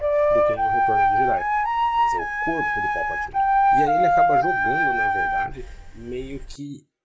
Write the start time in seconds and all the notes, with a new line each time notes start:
0.00 D5
0.56 G5
1.37 G#5
1.65 A#5
2.18 G#5
3.33 G5
3.86 F5
4.42 G5